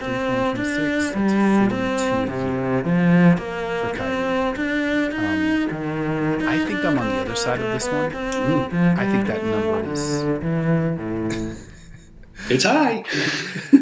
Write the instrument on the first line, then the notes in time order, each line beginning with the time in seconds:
cello
0.00 C4
0.56 D4
1.14 G3
1.70 C4
2.27 C3
2.84 F3
3.37 A#3
3.98 C4
4.56 D4
5.11 D#4
5.70 D#3
6.40 D#4
6.69 D4
6.98 C4
7.26 A#3
7.57 A3
7.81 B3
8.13 C4
8.71 F3
8.97 G3
9.27 A3
9.84 D3
10.41 E3
10.97 A2